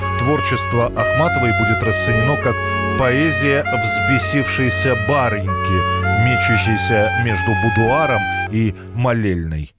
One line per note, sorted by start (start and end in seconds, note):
0.00 0.90 C#5
0.96 1.25 D#5
1.25 1.82 F5
1.82 2.41 D#5
2.41 3.01 C#5
3.01 3.61 D#5
3.64 4.21 F5
4.21 5.42 D#5
5.46 6.02 C#5
6.02 6.63 F5
6.64 7.25 G5
7.27 7.87 G#5
7.87 8.47 G5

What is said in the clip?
Творчество Ахматовой будет расценено как поэзия взбесившейся барыньки, мечущейся между будуаром и молельной.